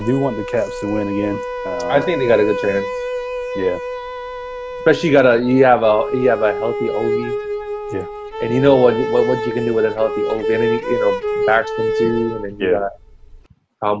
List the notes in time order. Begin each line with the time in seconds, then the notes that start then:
0.00 B4
5.40 A4
5.81 G#4
8.31 A4
9.97 G#4
10.41 A4
10.82 B4
11.21 G#4
11.61 A4